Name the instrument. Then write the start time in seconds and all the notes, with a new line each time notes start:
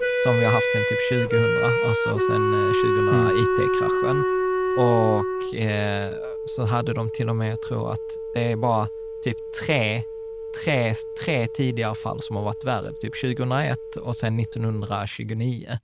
clarinet
0.00 B4
1.29 A#4
2.15 F#4
5.56 A4